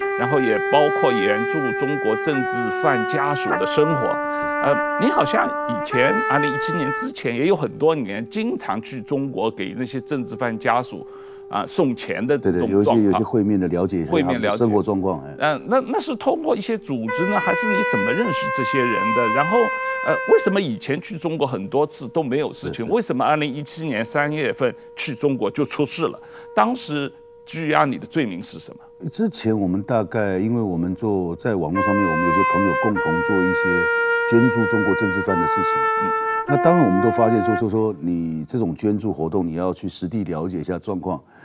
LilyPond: \new Staff \with { instrumentName = "trumpet" } { \time 4/4 \tempo 4 = 51 g'2 fis'4 d'4~ | d'4 a'4 g'2~ | g'1~ | g'2~ g'8 b'4 c''8~ |
c''4. ais'2~ ais'8~ | ais'1~ | ais'2. c''4 | ais'2 a'4 f'4 | }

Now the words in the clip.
然后也包括援助中国政治犯家属的生活。呃，你好像以前二零一七年之前也有很多年经常去中国给那些政治犯家属。啊，送钱的这种状况，对对，有些有些会面的了解一下会面了解生活状况。嗯、呃，那那是通过一些组织呢，还是你怎么认识这些人的？然后，呃，为什么以前去中国很多次都没有事情？为什么二零一七年三月份去中国就出事了？当时拘押你的罪名是什么？之前我们大概因为我们做在网络上面，我们有些朋友共同做一些捐助中国政治犯的事情。嗯，那当然我们都发现说说说你这种捐助活动，你要去实地了解一下状况。